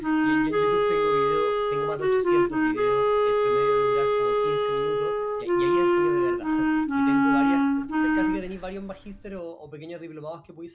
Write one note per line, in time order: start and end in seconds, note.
0.00 0.49 D#4
0.49 1.97 G#4
1.98 2.23 F#4
2.23 2.47 F4
2.49 2.73 D#4
2.74 5.45 G#4
5.45 6.40 F4
6.40 6.86 D#4
6.86 7.84 C#4
7.89 8.38 D#4